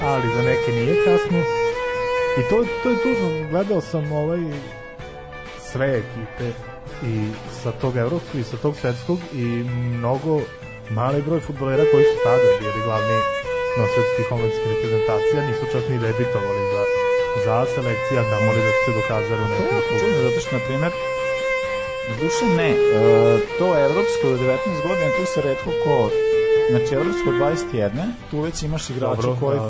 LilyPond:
\new Staff \with { instrumentName = "violin" } { \time 4/4 \tempo 4 = 69 ais'4 gis'8 ais'8 b'4 ais'4 | b'1~ | b'1~ | b'4. a'8 b'8 cis''4 b'8~ |
b'8 a'2 b'4.~ | b'8 c''4. ais'4. c''8~ | c''4. ais'8 gis'4 ais'4 | c''4. ais'8 a'4 f'4 | }